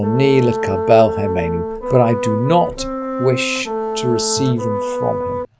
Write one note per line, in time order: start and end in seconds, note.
0.00 1.80 A3
1.80 2.71 B3
2.76 3.64 C4
3.64 4.55 A3
4.56 5.45 B3